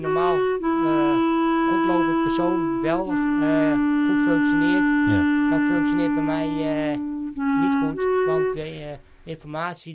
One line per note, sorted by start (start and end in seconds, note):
0.00 0.59 F#4
0.59 3.04 E4
3.04 7.33 D4
7.33 7.94 C#4
7.94 8.55 F#4